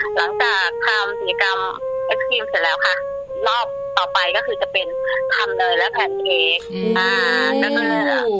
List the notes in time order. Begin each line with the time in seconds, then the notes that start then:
0.00 G#4
0.60 A#4
1.77 C5
2.36 C#5
3.27 C5
3.57 C#5
4.76 C5
5.34 A#4
5.93 G4
6.54 A#4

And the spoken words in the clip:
หลังจากทำกิจกรรมไอศครีมเสร็จแล้วค่ะรอบต่อไปก็คือจะเป็นทำเนยและแผ่นเค้กอืมอ่าก็คือ